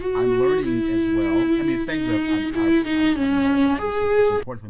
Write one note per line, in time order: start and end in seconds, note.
0.00 0.63 F#4
0.63 1.87 E4
1.87 2.50 D#4
2.54 2.84 E4
2.84 3.15 D#4
3.15 3.78 C#4
3.78 4.41 G#4